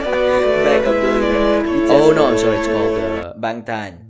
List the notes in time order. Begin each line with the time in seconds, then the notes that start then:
0.00 B3 F#4 B4 D5
0.43 A3
0.84 G#3 E4 E5
1.21 D5
1.63 A3 A4 C#5